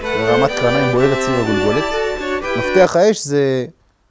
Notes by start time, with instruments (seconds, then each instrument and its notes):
0.00 cello A3, viola A4, violin B4 F#5
0.27 violin C5
0.47 cello B3, viola G4, violin D5 G5
0.97 cello C4, violin E5 A5
1.44 cello D4, viola F#4, violin D5
1.69 cello E4, viola G4
1.90 cello F#4, viola A4
2.19 cello D4, viola F#4, violin C#5
2.40 cello E4, viola G4, violin B4 G5
2.62 cello D4, viola F#4